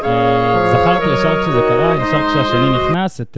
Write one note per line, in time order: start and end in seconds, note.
0.00 0.50 C#3
0.00 0.98 G#4
0.00 1.97 C#5
0.00 1.00 F5
0.52 1.01 F3
0.98 1.50 F#3
0.98 1.47 A#4
0.98 2.94 D#5
1.48 1.96 D#3
1.48 1.97 F#4
1.96 2.94 G#3
1.96 2.47 D#4
1.96 2.94 C5
2.48 2.71 F4
2.71 2.94 F#4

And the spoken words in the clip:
אה, זכרתי ישר כשזה קרה, ישר כשהשני נכנס, את...